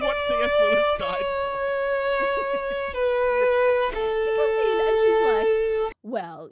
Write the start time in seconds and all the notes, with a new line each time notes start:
0.00 D5
0.99 C#5
2.93 B4
3.93 A4